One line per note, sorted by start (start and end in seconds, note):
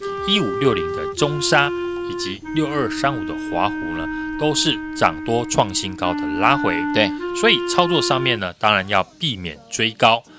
0.01 1.16 G4
1.16 2.36 F4
2.42 6.00 D#4
6.00 7.18 D4
7.18 8.38 F4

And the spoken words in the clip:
一五六零的中沙。以及六二三五的华湖呢，都是涨多创新高的拉回。对，所以操作上面呢，当然要避免追高，